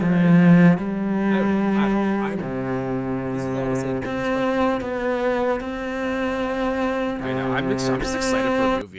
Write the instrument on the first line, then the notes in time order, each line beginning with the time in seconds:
cello
0.00 F3
0.77 G3
2.41 C3
4.04 C4
4.80 B3
5.60 C4
7.19 C3
8.03 C4